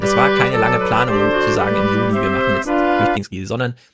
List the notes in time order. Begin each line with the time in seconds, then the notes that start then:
0.00 G3 G4 B4 D5
0.50 F#3 A4
0.80 B4
1.06 D3 G4 C5
1.30 F#4
1.57 G4 B4
1.64 G3
2.11 C4 C5 E5
2.64 D4 F4 B4 F5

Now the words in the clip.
Das war keine lange Planung, um zu sagen, im Juni, wir machen jetzt Flüchtlingskrise, sondern